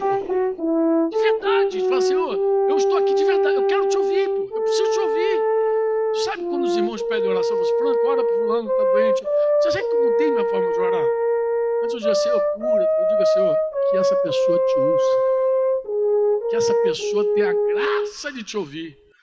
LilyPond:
\new Staff \with { instrumentName = "horn" } { \time 4/4 \tempo 4 = 106 g'8 fis'8 e'4 a'8 g'8 fis'4 | g'1 | a'2.~ a'16 f'8.~ | f'16 ais'2. c''8.~ |
c''16 d''4 ais'2~ ais'8.~ | ais'4~ ais'16 d''4 dis''4.~ dis''16~ | dis''16 cis''4 c''2~ c''8. | gis'4 ais'4 gis'2 | }